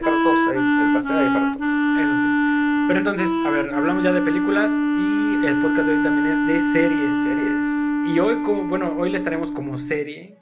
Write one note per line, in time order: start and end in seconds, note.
0.01 0.53 E4
0.53 1.02 D4
1.02 1.55 C#4
1.58 3.14 D4
3.14 3.67 E4
3.67 9.99 D4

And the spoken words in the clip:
para todos, hay, el pastel hay para todos. Eso sí. Pero entonces, a ver, hablamos ya de películas y el podcast de hoy también es de series. Series. Y hoy, como, bueno, hoy les traemos como serie,